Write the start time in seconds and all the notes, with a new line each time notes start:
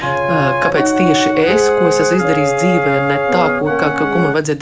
0.00 C#3 F4 C#5 G#5
0.74 D#4 F#4 F#5
1.46 G#3 G#4 C5
2.18 C#4 C#5 F5
3.27 B3
3.64 A#3 C#4 F#5
4.01 G#3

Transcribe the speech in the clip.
kāpēc tieši es, ko es esmu izdarījis dzīvē, ne tā, ko, ka, ko man vajadzēja